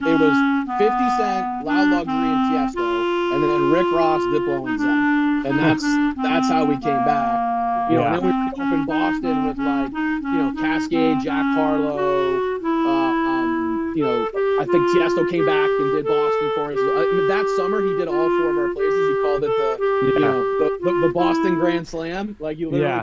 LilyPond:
\new Staff \with { instrumentName = "clarinet" } { \time 4/4 \tempo 4 = 88 cis'4 b4. d'8 c'4 | f'2~ f'8. dis'16 d'4 | dis'8 d'8 c'4 ais2 | c'8 cis'8 dis'8 c'8 cis'8 dis'8 cis'8 dis'8 |
c'8 cis'4 fis'4 e'4.~ | e'8 a'8 g'8 f'4 g'4 a'8~ | a'8 g'2 f'4 g'8~ | g'8 a'8 g'4. f'8 e'4 | }